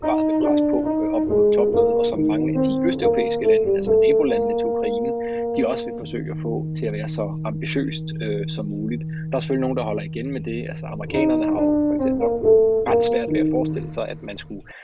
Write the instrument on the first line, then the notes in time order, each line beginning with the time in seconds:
tuba
0.03 D#4
0.43 D4
0.85 D#4
1.29 G#3
1.73 A#3
2.14 D#3
2.54 C4
3.01 A#3
3.43 A3
3.64 G3
3.86 A3
4.28 A#3
5.99 D#3
11.13 D#4
11.56 D4
11.98 C4
12.19 A#3
12.43 A3
12.89 A#3
13.27 D#3